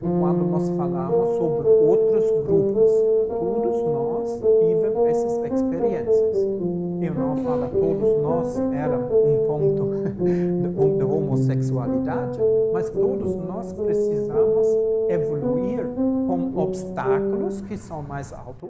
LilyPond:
\new Staff \with { instrumentName = "tuba" } { \time 4/4 \tempo 4 = 109 f2 ais4 a4~ | a8 g8 a4 ais2 | a4 ais4 c'8 ais8 a8 g8 | f4 c'8 b8 g8 a8 b8 c'8 |
b8 a4 g4 f4 g8~ | g8 c4 c'8 b8 a4 g8 | fis4 gis4 a2 | b4 c'4 fis4 g4 | }